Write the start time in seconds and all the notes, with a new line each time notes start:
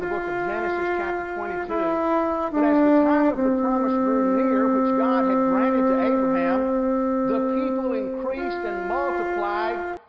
0.00 F4
1.68 E4
2.51 D4
3.34 C4
8.35 F4